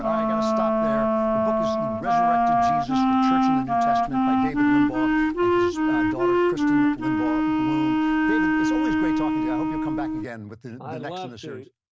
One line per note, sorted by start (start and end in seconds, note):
0.00 2.03 A3
2.03 2.85 A#3
2.86 3.65 C4
3.65 4.06 A#3
4.10 4.51 C4
4.52 4.90 D4
4.90 5.31 D#4
5.34 5.72 F4
5.72 6.13 D#4
6.16 6.54 F4
6.54 6.95 D4
6.98 10.25 D#4